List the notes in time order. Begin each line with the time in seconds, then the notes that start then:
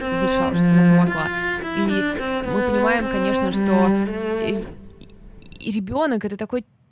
0.00 C4
0.52 F3
1.07 F4
1.62 E4
1.89 D4
2.18 C4
2.44 B3
3.00 C4
3.52 G3
4.06 A3